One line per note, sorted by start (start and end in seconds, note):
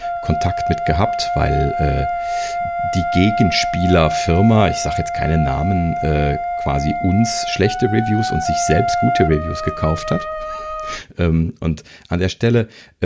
0.00 7.61 F5
7.61 8.44 F#5
8.44 9.28 F5
9.28 10.97 D#5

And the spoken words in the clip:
Kontakt mit gehabt, weil äh, die Gegenspielerfirma, ich sage jetzt keine Namen, äh, quasi uns schlechte Reviews und sich selbst gute Reviews gekauft hat. Ähm, und an der Stelle,